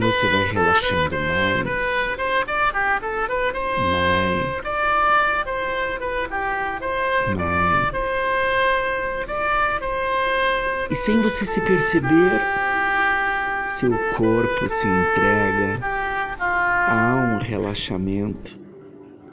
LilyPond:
\new Staff \with { instrumentName = "oboe" } { \time 4/4 \tempo 4 = 110 b'4 a'8 b'8 c''4 b'4 | c''8 d''8 g'8 a'8 b'8 c''4.~ | c''8 d''4. c''4 b'8 g'8~ | g'8 c''4 d''4 c''4.~ |
c''4 d''4 c''2 | b'4 a'4 g'2~ | g'4. a'8 b'4 a'4~ | a'4 g'4 f'2 | }